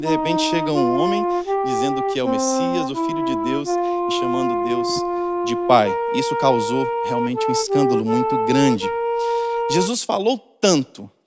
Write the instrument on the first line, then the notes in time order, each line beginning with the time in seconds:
saxophone
0.00 D#4
0.71 F4
1.43 G4
2.20 C4
2.91 E4
3.62 F4
5.83 A#4
7.33 A4
7.65 G4
8.04 A4
8.79 A#4